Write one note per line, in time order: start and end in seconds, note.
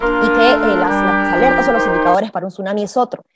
0.00 0.43 A#3
0.00 1.75 D4
0.00 0.85 F4
0.00 1.72 A#4
0.43 0.87 A3
0.87 1.30 G3
0.87 2.15 G4
1.30 1.73 F3
1.73 2.15 D#3
1.73 2.15 D#4
1.73 2.15 C5